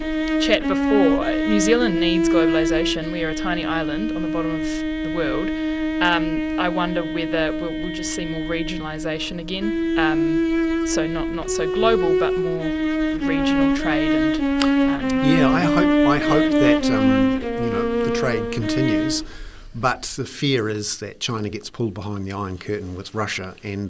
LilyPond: \new Staff \with { instrumentName = "viola" } { \time 4/4 \tempo 4 = 100 dis'4 cis'4 dis'4 e'4~ | e'4 dis'2.~ | dis'1~ | dis'1 |
e'2. fis'4~ | fis'4 dis'4 cis'4 dis'4 | cis'4 c'4 d'4 dis'8 d'8 | c'4 ais2 dis'4 | }